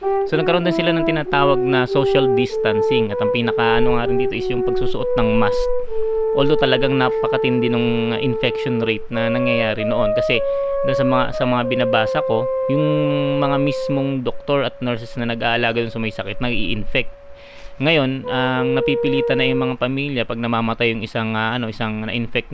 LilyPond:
\new Staff \with { instrumentName = "horn" } { \time 4/4 \tempo 4 = 97 g'8 fis'8 e'4 fis'4 g'4 | a'4 b'8 a'4 g'8 fis'4 | b'4. a'2~ a'8~ | a'2~ a'8. cis''4 dis''16~ |
dis''8. cis''4. dis''8 c''4~ c''16~ | c''2. cis''4~ | cis''1~ | cis''4. b'8 ais'2 | }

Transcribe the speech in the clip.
So nagkaroon din sila ng tinatawag na social distancing at ang pinaka ano nga rin dito is yung pagsusuot ng mask. Although talagang napakatindi nung uh, infection rate na nangyayari noon kasi doon sa mga sa mga binabasa ko, yung mga mismong doktor at nurses na nag-aalaga dun sa may sakit nag-i-infect. Ngayon, ang napipilitan na yung mga pamilya pag namamatay yung isang ah, ano, isang na-infect